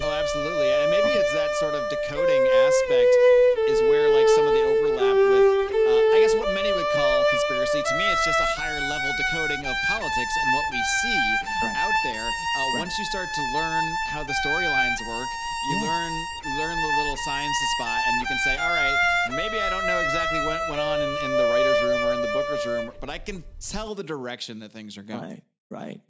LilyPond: \new Staff \with { instrumentName = "violin" } { \time 4/4 \tempo 4 = 84 d''2. c''4 | b'4 a'2 g'4 | a'4 d''2 e''4 | fis''4. g''8 a''4 g''4 |
a''4 ais''4 a''2 | g''4 ais''2 a''4 | ais''4 a''8 g''8 f''4 e''4~ | e''4 d''2. | }